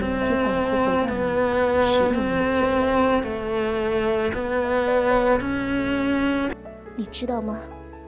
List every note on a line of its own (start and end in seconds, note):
0.00 1.08 C4
1.08 2.14 B3
2.14 3.23 C4
3.23 4.32 A3
4.33 5.40 B3
5.40 6.49 C#4